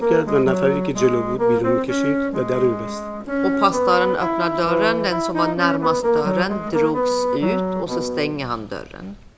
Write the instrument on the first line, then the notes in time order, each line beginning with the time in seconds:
bassoon
0.00 A#3
0.26 G#3
0.44 F#3
0.94 G#3
1.37 A#3
1.63 C4
1.86 C#4
2.32 G#3
3.26 C#4
3.70 B3
4.19 E4
4.63 E3
5.09 E4
5.33 D#4
5.56 C#4
5.80 B3
6.02 A#3
6.23 F#3
6.48 G#3
6.73 A#3
6.92 B3
7.40 F#3
7.86 B2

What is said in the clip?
میکرد و نفری که جلو بود بیرون میکشید و در رو میبست Och pastoren öppnar dörren, den som var närmast dörren drogs ut och så stänger han dörren.